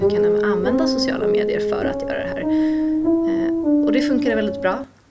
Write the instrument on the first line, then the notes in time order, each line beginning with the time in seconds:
tuba
0.00 G#3
0.63 C4
1.18 G#3
1.82 C#4
2.42 D#4
3.04 E4
3.63 D4
4.23 C#4